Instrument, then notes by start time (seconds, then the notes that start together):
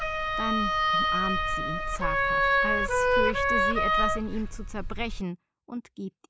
oboe
0.00 D#5
2.00 C#5
2.88 B4
3.33 C#5
3.74 D#5